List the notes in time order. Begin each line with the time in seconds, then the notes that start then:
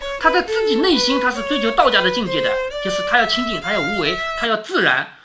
0.00 C#5
0.21 B4
0.46 A4
0.91 B4
1.33 C#5
1.79 B4
2.25 C5
2.70 D5
3.16 E5
3.61 F5
4.04 E5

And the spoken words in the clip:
他在自己内心，他是追求道家的境界的，就是他要清净，他要无为，他要自然。